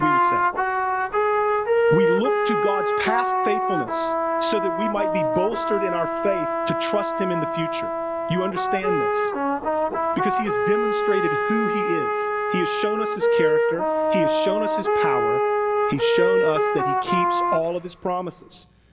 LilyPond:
\new Staff \with { instrumentName = "trombone" } { \time 4/4 \tempo 4 = 109 f'4 fis'4 gis'4 ais'4 | gis'4. fis'4. e'4~ | e'4 dis'4 e'2~ | e'2.~ e'8 fis'8 |
gis'4 cis'8 dis'8 e'8 fis'8 gis'4~ | gis'1 | ais'4 dis'2 gis'4~ | gis'4 ais'4 gis'8 fis'8 f'4 | }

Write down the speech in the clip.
we would say. We look to God's past faithfulness so that we might be bolstered in our faith to trust him in the future. You understand this? Because he has demonstrated who he is. He has shown us his character. He has shown us his power. He's shown us that he keeps all of his promises.